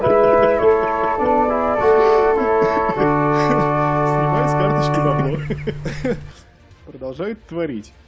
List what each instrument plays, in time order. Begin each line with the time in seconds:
0.00 tuba G#3, trombone E4, flute B4 E5
0.58 tuba A3, flute A4 C#5
1.17 tuba B3, trombone D4, flute D5
1.49 trombone E4, flute G#4
1.74 tuba A3, trombone F#4, flute A4
2.36 trombone E4, flute C#5
2.95 tuba D3, trombone F#4, flute D5